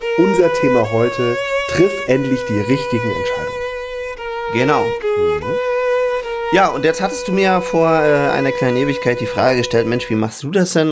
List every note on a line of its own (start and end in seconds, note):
0.00 0.42 A#4
0.42 0.83 B4
0.83 2.08 C#5
2.08 4.16 B4
4.17 5.00 A#4
5.02 5.41 G#4
5.41 6.22 B4
6.22 6.64 A#4
6.67 10.20 B4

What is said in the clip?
Unser Thema heute, triff endlich die richtigen Entscheidungen. Genau. Mhm. Ja, und jetzt hattest du mir vor äh, einer kleinen Ewigkeit die Frage gestellt, Mensch, wie machst du das denn?